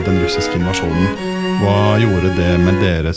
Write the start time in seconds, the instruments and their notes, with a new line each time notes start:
0.00 cello C#4, viola F4, violin G#4 F5
0.31 cello B3, viola D#4
0.58 cello A#3, viola C#4, violin A#4 F#5
0.89 cello G#3, violin B4 G#5
1.15 cello F#3, viola F#4, violin C#5 A#5
1.76 cello C#4, violin G#5
2.32 viola F4
2.62 violin B4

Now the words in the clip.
den russiske invasjonen. Hva gjorde det med dere